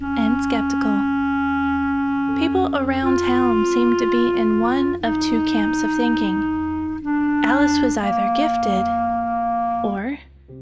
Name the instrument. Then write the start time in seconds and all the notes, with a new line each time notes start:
clarinet
0.00 C#4
3.02 F4
5.00 D#4
7.01 D4
7.99 A#3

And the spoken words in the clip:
and skeptical. People around town seemed to be in one of two camps of thinking. Alice was either gifted or